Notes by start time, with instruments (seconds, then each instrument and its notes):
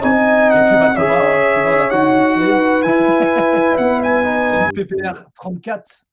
0.00 tuba C4, trombone D#4, horn D#5, trumpet G#5
0.50 trumpet F#5
0.95 tuba C#4, trombone G#4, horn C#5, trumpet E5
1.90 tuba D#4, trombone F#4, trumpet F#5
2.38 horn B4
2.82 tuba E4, trombone E4, trumpet G#5
3.77 tuba B3, trumpet F#5
4.03 trumpet G#5
4.23 trombone D#4